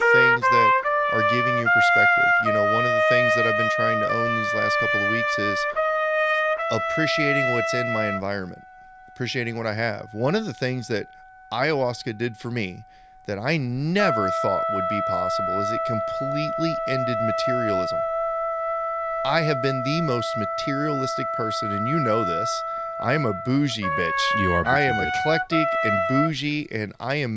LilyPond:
\new Staff \with { instrumentName = "trumpet" } { \time 4/4 \tempo 4 = 73 ais'8 c''8 d''4 f''4 dis''4~ | dis''4 d''2 dis''4 | e''2 fis''2~ | fis''1~ |
fis''4 e''2.~ | e''1~ | e''1~ | e''4 cis''4 fis''4 e''4 | }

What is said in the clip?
things that are giving you perspective. You know, one of the things that I've been trying to own these last couple of weeks is appreciating what's in my environment, appreciating what I have. One of the things that ayahuasca did for me that I never thought would be possible is it completely ended materialism. I have been the most materialistic person, and you know this. I am a bougie bitch. You are I am bitch. eclectic and bougie, and I am